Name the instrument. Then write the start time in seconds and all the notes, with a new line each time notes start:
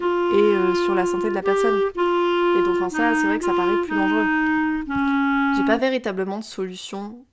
clarinet
0.00 F4
1.42 G4
1.95 F4
2.91 D#4
3.39 F4
3.86 D#4
4.86 C#4